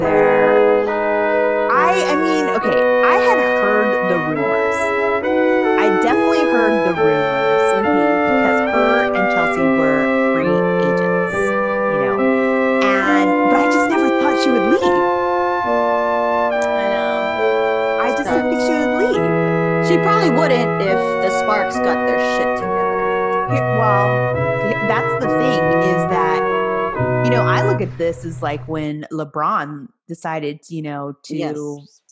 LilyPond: <<
  \new Staff \with { instrumentName = "trumpet" } { \time 4/4 \tempo 4 = 69 gis'4 b'4 cis''4 dis''4~ | dis''4 e''4 fis''4 gis''4 | g''4 f''4 g''8 f''8 e''4 | d''2 e''4 f''4 |
g''4 a''2 g''4~ | g''4 fis''4 e''2 | fis''4 dis''4 cis''4 dis''4 | e''4 dis''4 cis''4 b'4 | }
  \new Staff \with { instrumentName = "horn" } { \time 4/4 dis'4 gis'8 b'4 ais'8 b'4~ | b'4 a'8 gis'8 fis'4 b'4 | cis''4 d''2 c''4~ | c''4 b'4 c''4 b'4 |
c''2 d''2 | cis''4 b'2. | cis''4 b'4 ais'4 b'4~ | b'8 ais'8 b'4 ais'4 fis'4 | }
  \new Staff \with { instrumentName = "trombone" } { \time 4/4 b4 dis'4 fis'2~ | fis'4 e'4 b'8 a'8 gis'8 e'8 | a'2 g'2 | a'4 g'2 f'4 |
g'4 f'2 e'4~ | e'4 dis'4 gis'2 | fis'1 | e'4 fis'4. e'8 dis'4 | }
  \new Staff \with { instrumentName = "tuba" } { \time 4/4 gis2 fis4 b4~ | b4 cis'4 dis'4 e'4 | a4 d'8 c'8 b4 c'4 | f4 g4 c'4 d'4 |
e'4 f'4 ais2 | a4 b4 e2 | ais4 b4 fis4 b,4 | cis4 dis8 e8 fis4 b,4 | }
>>